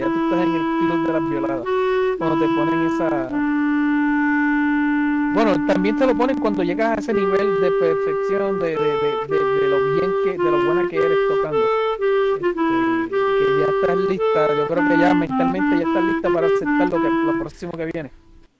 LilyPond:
\new Staff \with { instrumentName = "clarinet" } { \time 4/4 \tempo 4 = 110 e'2. fis'4 | e'2 d'2~ | d'1~ | d'4 g'2. |
a'4 g'2 f'4 | g'4 a'4 g'8. f'16 e'4 | g'2 a'4 d'4 | c'8 d'8 e'8. f'16 g'8 d'8 e'4 | }